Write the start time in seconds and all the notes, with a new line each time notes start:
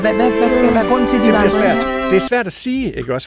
0.00 A3 E4 A4 C5
0.76 B3 D4 G4 D5
1.51 C4 E5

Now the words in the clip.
hvad, hvad, hvad, hvad, hvad er grunden til, de det svært. Her? Det er svært at sige, ikke også?